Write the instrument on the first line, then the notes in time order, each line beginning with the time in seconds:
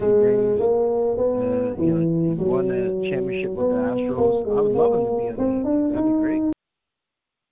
tuba
0.00 G#3
0.59 A#3
1.17 B3
1.78 E3
2.38 F#3
3.57 B3
4.17 A#3
4.45 G#3
4.74 A#3
5.38 C4
5.64 D4
5.95 D#4